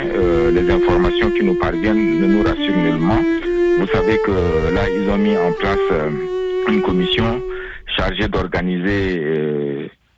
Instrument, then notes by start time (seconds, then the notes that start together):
viola
0.00 F4
1.71 E4
2.56 D4
2.98 E4
3.43 F4
3.86 A4
4.29 A#4
5.14 A4
5.57 G4
5.98 F#4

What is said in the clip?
euh, les informations qui nous parviennent ne nous rassurent nullement. Vous savez que là, ils ont mis en place euh, une commission chargée d'organiser